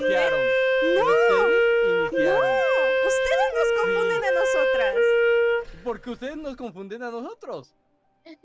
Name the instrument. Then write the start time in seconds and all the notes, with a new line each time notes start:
clarinet
0.00 C5
1.04 A#4
2.12 C5
3.52 A#4
4.22 C5
4.93 A#4